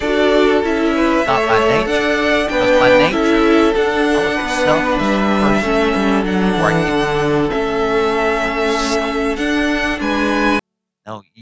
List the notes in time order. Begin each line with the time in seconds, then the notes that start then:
0.00 D4 F#4 A4 D5
0.63 C#4 E4 E5
0.95 B4
1.25 A3 A4 C#5
1.86 D4 D5 F#5
2.48 B3 D4 B4 G5
3.11 C#4 E4 A4 E5
3.75 D4 F#5
4.35 B3 B4
4.98 G3 E5
5.61 A3 C#4 A4
5.95 G3
6.24 F#3 D4 F#5
6.56 E3
6.87 D3
7.50 A3 C#4 E5
9.36 D4 F#5
10.00 G#3 B4 G#5